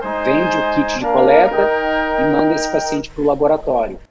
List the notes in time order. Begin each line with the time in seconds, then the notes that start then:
0.00 G#3 D#4 C5 G#5
1.00 A#3 D4 A#4 F5
1.51 D#3 D#4 G5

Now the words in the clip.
vende o kit de coleta e manda esse paciente para o laboratório.